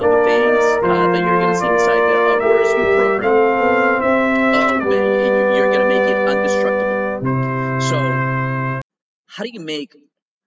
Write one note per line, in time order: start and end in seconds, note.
0.00 0.81 A#3
0.00 0.40 D4
0.00 1.22 A#4
0.00 0.82 D5
0.45 0.82 D#4
0.82 1.62 F3
0.82 2.41 F4
0.82 1.60 C5
1.22 1.62 A4
1.60 2.42 A#3
1.60 3.22 A#4
1.60 2.39 D5
2.39 2.82 A3
2.39 3.21 G4
2.39 3.19 E5
2.82 3.21 G3
3.21 3.59 A3
3.21 4.81 C4
3.21 4.02 A4
3.21 4.01 F5
3.59 3.99 B3
4.01 4.82 C4
4.01 8.82 G4
4.01 4.79 E5
4.79 7.21 G3
4.79 7.23 B3
4.79 7.20 D5
7.21 8.81 C3
7.21 8.82 E4
7.21 8.82 C5